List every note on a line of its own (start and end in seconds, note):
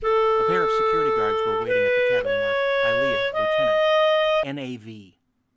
0.02 1.67 A4
1.67 2.22 B4
2.24 3.33 C#5
3.33 4.43 D#5